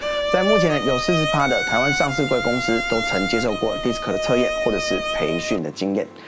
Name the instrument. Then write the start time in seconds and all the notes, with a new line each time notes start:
violin
0.01 D5
0.69 D#5
1.39 F#5
2.08 F5
3.48 D#5